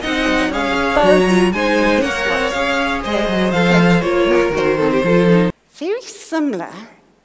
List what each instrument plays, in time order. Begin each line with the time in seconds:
0.00 cello C4, viola D#4, violin D#5 F#5
0.49 cello C#4, viola G#4, violin C#5 F5
1.01 cello F#3, viola F#4, violin A#5
1.28 viola F4
1.52 cello G#3, viola D#4, violin C5 G#5
2.01 cello A#3, viola A#4, violin C#5 F#5
2.28 cello C4
2.51 cello C#4, viola G#4, violin F5
3.02 cello G#3, violin C5 D#5
3.28 cello F#3
3.51 cello F3, viola A4, violin F5
4.01 cello A#3, viola F4, violin C#5
4.29 violin A#4
4.49 cello D#3, viola F#4, violin C5
4.77 viola C4, violin A4
4.90 violin G4
5.03 cello F3, viola F4, violin A4
5.29 viola D#4